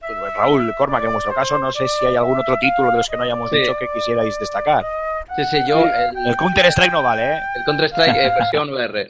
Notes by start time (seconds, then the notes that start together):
0.01 E5
0.87 D5
1.30 C5
1.74 D5
2.20 E5
2.62 F5
3.08 D#5
3.31 D5
4.79 D#5
5.28 F#5
5.68 F5
6.14 G5
7.91 F5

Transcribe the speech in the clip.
Raúl, Cormac, en vuestro caso, no sé si hay algún otro título de los que no hayamos Sí. dicho que quisierais destacar. Sí, sí, yo. Sí. El, El Counter Strike no vale, ¿eh? el Counter-Strike eh, versión VR.